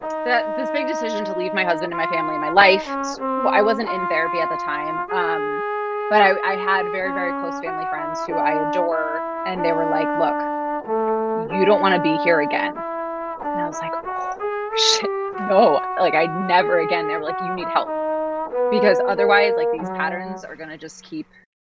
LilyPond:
\new Staff \with { instrumentName = "trombone" } { \time 4/4 \tempo 4 = 94 dis'2. f'4 | dis'8 cis'8 c'4 f'2 | gis'2. cis'4 | fis'8 e'8 d'4 e'4 d'4~ |
d'4 a4 d'2 | e'4 d'8 e'8 fis'8 gis'8 a'8 g'8 | fis'2 gis'4 fis'8 e'8 | dis'4 b4 ais4 fis4 | }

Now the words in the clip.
that this big decision to leave my husband and my family and my life. i wasn't in therapy at the time. Um but I I had very very close family friends who I adore and they were like, "Look, you don't want to be here again." And I was like, "Oh, shit. No. Like I never again." They were like, "You need help." Because otherwise like these patterns are going to just keep